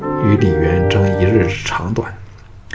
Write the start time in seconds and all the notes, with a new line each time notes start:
0.00 D3 C4 F#4 A4
0.37 A#3 G4
0.77 G2 D4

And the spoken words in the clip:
与李元争一日之长短，